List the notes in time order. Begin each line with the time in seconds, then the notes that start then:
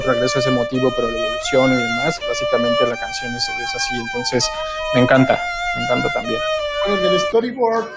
0.00 D5
0.75 D#5
1.44 F5
2.21 D5
2.93 G5
4.39 D#5
5.15 F5
6.24 D#5
6.59 D5